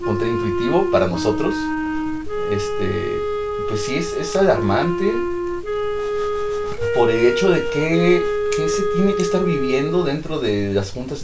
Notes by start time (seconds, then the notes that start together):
0.00 F4
1.10 D#4
2.25 G#4
4.51 F4
5.62 G#4
6.77 A#4
7.90 G#4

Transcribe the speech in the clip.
contraintuitivo para nosotros, este, pues sí es, es alarmante por el hecho de que, que se tiene que estar viviendo dentro de las juntas